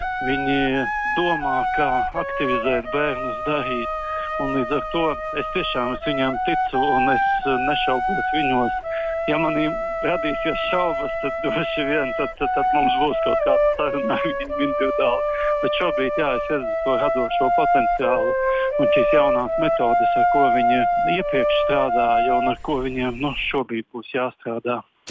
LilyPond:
\new Staff \with { instrumentName = "flute" } { \time 4/4 \tempo 4 = 85 fis''4 gis''4 fis''4 cis''8. e''16 | dis''1~ | dis''8 e''8 fis''8 g''4 fis''4.~ | fis''8 e''2.~ e''8~ |
e''4. fis''4 e''8 d''8 cis''8~ | cis''8 d''2. e''8~ | e''8 f''4 c''4 d''4 e''8 | f''2 d''4 f''4 | }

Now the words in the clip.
viņi domā, kā aktivizēt bērnus, darīt. Un līdz ar to es tiešām es viņiem ticu un es nešaubos viņos. Ja manī radīsies šaubas, tad droši vien tad, tad, tad mums būs kaut kāda saruna ar viņiem individuāli. Bet šobrīd jā, es redzu to radošo potenciālu un šīs jaunās metodes, ar ko viņi iepriekš strādāja un ar ko viņiem nu, šobrīd būs jāstrādā.